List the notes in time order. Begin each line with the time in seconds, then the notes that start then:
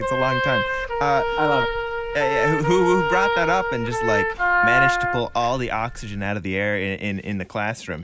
0.00 C5
0.89 A#4
2.19 A4
2.62 A#4
3.90 A4
4.38 F4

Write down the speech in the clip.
It's a long time. Uh, I love it. Uh, who, who brought that up and just like managed to pull all the oxygen out of the air in, in, in the classroom?